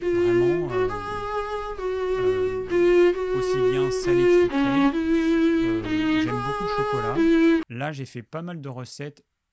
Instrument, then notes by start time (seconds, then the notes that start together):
viola
0.02 F4
0.69 F#4
0.89 G#4
1.78 F#4
2.70 F4
3.13 F#4
4.04 F4
4.49 C#4
4.92 E4
5.84 D#4
6.26 G#4
7.15 E4